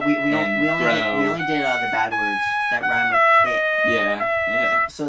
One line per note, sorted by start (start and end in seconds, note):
0.00 1.38 E5
1.38 2.08 F#5
2.10 2.80 G#5
2.81 3.12 F#5
3.12 3.45 E5
3.45 4.15 D#5
4.19 4.88 E5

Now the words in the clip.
we we, on, we only did, we only did uh, the bad words that rhyme with it. yeah, yeah. So